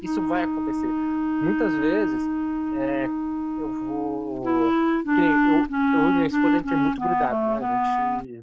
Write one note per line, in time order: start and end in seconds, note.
0.00 4.42 D#4
4.42 5.04 E4
5.04 5.67 D4
5.68 6.29 C#4
6.29 6.61 D4
6.63 6.95 C#4
6.97 7.28 B3
7.28 7.59 A3
7.59 8.22 B3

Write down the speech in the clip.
Isso vai acontecer muitas vezes é, eu vou. Eu, eu e minha esposa, a gente é muito grudado, né? A gente.